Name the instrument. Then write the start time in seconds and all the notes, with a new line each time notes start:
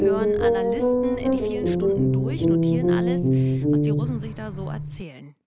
tuba
0.00 G3
0.18 G#3
0.40 A#3
0.79 B3
1.23 C4
1.40 G#3
1.63 F3
1.80 G3
1.96 C3
2.40 E3
2.82 F3
3.22 C3
3.61 D3